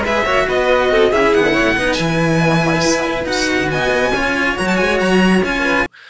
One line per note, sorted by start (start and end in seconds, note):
0.00 0.22 G#3
0.00 0.24 B4
0.00 0.48 E5
0.07 0.25 G#4
0.24 0.47 A#3
0.24 1.11 F#4
0.24 0.46 C#5
0.47 0.91 B3
0.47 0.90 B4
0.47 1.12 D#5
0.91 1.12 C4
0.91 1.11 A4
1.11 1.34 C#4
1.11 1.76 E4
1.11 1.52 G#4
1.11 1.33 E5
1.33 1.56 B3
1.33 1.94 F#5
1.52 1.73 C#5
1.58 1.76 A3
1.76 1.97 B3
1.76 1.97 D#4
1.76 3.72 B4
1.94 2.84 E3
1.94 3.26 E4
1.94 3.23 G#5
2.84 3.24 E4
3.24 3.67 D#4
3.24 4.12 F#4
3.24 3.70 F#5
3.69 4.12 B3
3.69 4.14 D#5
3.69 4.57 G#5
4.12 4.55 C#4
4.12 4.56 F4
4.12 5.64 C#5
4.56 4.80 F#3
4.56 5.42 F#4
4.56 4.67 A#5
4.67 4.76 A5
4.76 5.01 G#3
4.76 4.98 G#5
4.99 5.42 F#3
4.99 5.43 A#5
5.42 5.85 C#4
5.42 5.86 F4
5.42 5.86 G#5
5.64 5.86 B4